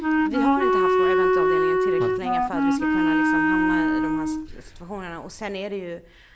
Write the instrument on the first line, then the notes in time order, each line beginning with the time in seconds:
clarinet
0.00 D#4
0.30 C#4
0.56 F#4
2.20 B3
2.52 C#4
2.78 D#4